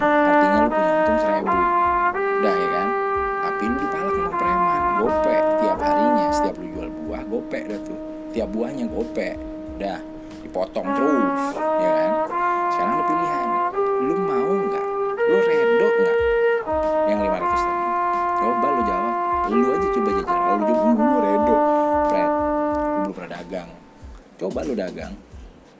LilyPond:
\new Staff \with { instrumentName = "trombone" } { \time 4/4 \tempo 4 = 83 d'4 dis'4 f'4 g'4~ | g'2 f'4 dis'4 | d'4 dis'2.~ | dis'2. cis'4 |
dis'4 f'2 g'4~ | g'4 ais'2 dis'4 | f'2. g'4 | f'8 dis'8 d'2. | }